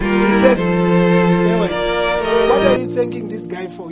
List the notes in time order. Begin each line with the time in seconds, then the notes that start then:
0.00 G3 A#3 F4 A#4
0.29 E4
0.55 F3 F4 A4 C5
1.67 A#3 A#4 D5
2.19 A3 G4 D#5
2.53 G3